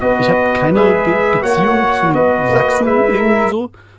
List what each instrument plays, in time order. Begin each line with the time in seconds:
0.00 tuba B3, trombone F#4, flute B4, trumpet D#5
0.74 tuba G#3, trombone G#4, trumpet E5
1.41 tuba A#3, trombone F#4, flute C#5, trumpet F#5
2.12 tuba B3, flute B4, trumpet D#5
2.49 tuba A#3
2.84 tuba G#3, trombone E4, trumpet E5
3.17 flute A#4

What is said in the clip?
ich habe keine Be Beziehung zu Sachsen irgendwie so